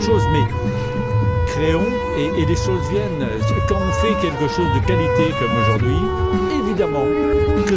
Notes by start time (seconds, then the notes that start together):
0.00 A#4
0.50 B4
3.39 C#5
4.33 A#4
4.84 B4
5.30 C#5
5.80 F#4
6.77 G#4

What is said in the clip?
choses. Mais créons et, et les choses viennent. Quand on fait quelque chose de qualité comme aujourd'hui, évidemment que